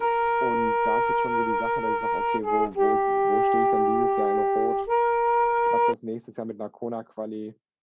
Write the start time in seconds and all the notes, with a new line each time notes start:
0.00 A#4
2.41 G#4
2.74 G4
4.86 A#4